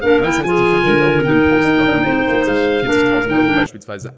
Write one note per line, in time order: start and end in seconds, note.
0.00 0.43 A#3
0.00 0.21 D4
0.00 0.43 A#4
0.00 0.20 F5
0.23 0.43 E4
0.23 0.43 G5
0.43 0.83 F3
0.43 1.23 F4
0.43 0.83 G#4
0.43 1.23 G#5
0.83 1.24 D3
0.83 2.03 A#4
1.23 1.64 D#3
1.23 2.83 D#4
1.23 2.45 G5
1.64 1.84 D#4
1.85 2.05 D4
2.03 2.26 C4
2.03 2.84 C5
2.27 2.45 A#3
2.45 2.85 G#3
2.45 3.27 F5
2.83 3.27 A#3
2.83 3.24 D4
2.83 3.66 A#4
3.27 3.66 D#3
3.27 3.46 D#4
3.27 3.66 G5
3.46 3.66 D4